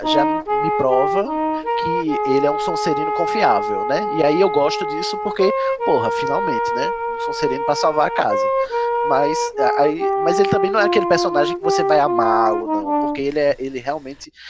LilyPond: \new Staff \with { instrumentName = "saxophone" } { \time 4/4 \tempo 4 = 145 dis'4 gis'4 g'4 dis'4 | ais'4 gis'2.~ | gis'1~ | gis'4 c''4 ais'2~ |
ais'1 | c''4 ais'2 gis'4 | g'2 f'2 | g'4 f'4. dis'8 d'4 | }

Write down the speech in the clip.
já me prova que ele é um Sonserino confiável, né? E aí eu gosto disso porque, porra, finalmente, né? Um Sonserino pra salvar a casa. Mas, aí, mas ele também não é aquele personagem que você vai amá-lo, não. Porque ele é ele realmente